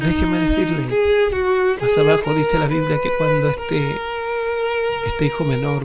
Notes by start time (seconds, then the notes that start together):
0.00 D#4
0.89 G#4
1.32 F#4
1.79 G#4
2.23 A#4
2.69 B4
3.57 A#4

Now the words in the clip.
déjeme decirle, más abajo dice la Biblia que cuando este, este hijo menor